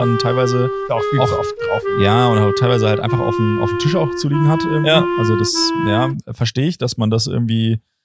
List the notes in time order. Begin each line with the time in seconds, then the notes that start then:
0.00 G4
0.93 G#4
1.56 A#4
1.82 G4
3.04 F4
4.29 E4
4.90 F4
5.51 E4